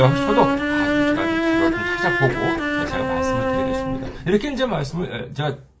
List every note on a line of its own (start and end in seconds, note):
0.00 0.58 C#4
0.58 1.15 D4
1.15 1.72 E4
1.72 2.30 F4
2.33 2.58 E4
2.58 2.87 D4
2.88 4.05 C4